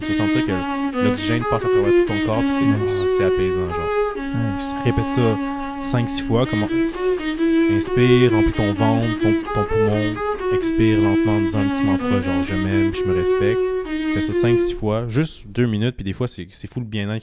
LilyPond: \new Staff \with { instrumentName = "viola" } { \time 4/4 \tempo 4 = 130 dis'4 cis'4 b8 dis'8 gis'8 fis'8 | f'8 dis'8 cis'4 fis'2 | gis'4 cis'2.~ | cis'2 dis'8 e'8 fis'8 dis'8 |
e'4 fis'4 e'8 dis'8 cis'8 dis'8 | e'8 gis'8 a'8 dis'8 gis'8 fis'8 e'4~ | e'4 cis'4 b8 cis'8 dis'8 e'8 | fis'2 dis'4 f'4 | }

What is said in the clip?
tu vas sentir que l'oxygène passe à travers tout ton corps, puis c'est Nice. ah, apaisant, genre. Nice. Répète ça 5-6 fois. Comment... Inspire, remplis ton ventre, ton, ton poumon. Expire lentement en disant un petit mantra genre je m'aime, je me respecte. Fais ça 5-6 fois, juste 2 minutes, puis des fois c'est c'est fou le bien-être